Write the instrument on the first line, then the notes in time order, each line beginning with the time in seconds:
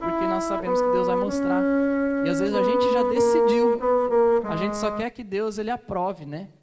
bassoon
0.00 E4
0.64 B3
1.26 C#4
2.51 B3
3.14 A#3
3.80 B3
4.09 A#3
4.43 G#3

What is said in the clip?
Porque nós sabemos que Deus vai mostrar. E às vezes a gente já decidiu. A gente só quer que Deus ele aprove, né?